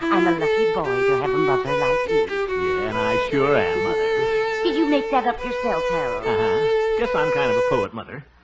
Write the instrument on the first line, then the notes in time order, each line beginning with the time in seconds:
violin
0.01 E4
0.39 A4
0.84 G4
1.24 F#4
1.66 B4
2.06 A4
2.28 G4
2.48 F#4
2.91 B4
3.29 A4
5.38 B4
6.22 A4
7.03 B4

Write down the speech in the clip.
I'm a lucky boy to have a mother like you. Yeah, and I sure am, Mother. Did you make that up yourself, Harold? Uh huh. Guess I'm kind of a poet, Mother.